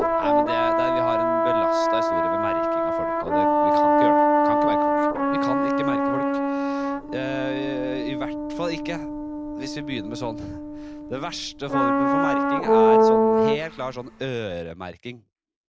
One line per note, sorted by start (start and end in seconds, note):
0.00 0.23 E4
0.23 0.45 D4
0.45 3.26 E4
3.27 5.14 D4
5.16 7.02 C#4
7.02 11.68 D4
11.68 12.62 C#4
12.64 13.58 A3